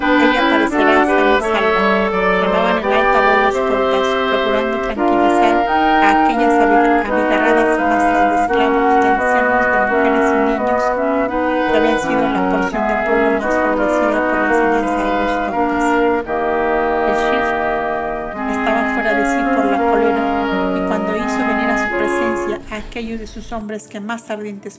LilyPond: <<
  \new Staff \with { instrumentName = "flute" } { \time 4/4 \tempo 4 = 85 g''4 fis''4 e''4 d''4 | g''4 e''2 f''4 | g''4 f''4 dis''4 f''4 | fis''4 dis''4 e''4 dis''8 e''8 |
fis''2 e''4 dis''8 d''8 | dis''8 f''2~ f''8 dis''4~ | dis''2. f''4~ | f''4 dis''2 cis''4 | }
  \new Staff \with { instrumentName = "oboe" } { \time 4/4 b'4 a'8 b'8 cis''4 d''8 c''8 | d''4 c''2 ais'4~ | ais'4. gis'8 fis'4 b'4 | fis'1 |
b'4. ais'8 gis'4 fis'8 f'8 | fis'4 b'4 ais'4 g'4~ | g'2 gis'2 | ais'2 gis'2 | }
  \new Staff \with { instrumentName = "clarinet" } { \time 4/4 d'8 e'8 fis'8 g'8 a'2 | g'2. f'4 | dis'4 d'4 dis'2 | cis'4 b4 cis'4 b8 cis'8 |
dis'4 cis'4 b8 cis'8 dis'4~ | dis'2 d'4 ais4~ | ais2 c'4 cis'4~ | cis'2 c'4 f'4 | }
  \new Staff \with { instrumentName = "bassoon" } { \time 4/4 b8 cis'8 d'4 a8 g8 fis4 | b4 c'2 d'4 | dis'4 ais4 b8 ais8 gis4 | ais4 b4 ais4 b4~ |
b8 dis8 e8 fis8 gis8 ais8 b4~ | b8 ais8 gis4 ais4 dis4~ | dis2 gis4 cis'8 c'8 | ais8 gis8 fis4 gis4 cis4 | }
>>